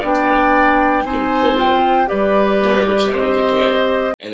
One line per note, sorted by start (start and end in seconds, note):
0.00 1.03 B3
0.00 1.04 D4
0.00 1.03 D5
0.00 1.04 G5
1.03 2.07 C4
1.03 1.54 D#4
1.03 2.08 C5
1.03 1.56 G#5
1.54 2.06 F4
1.54 2.08 G5
2.06 3.13 G3
2.06 4.13 G4
2.06 3.12 B4
2.06 3.11 D5
3.12 4.14 C4
3.12 4.14 C5
3.12 4.14 D#5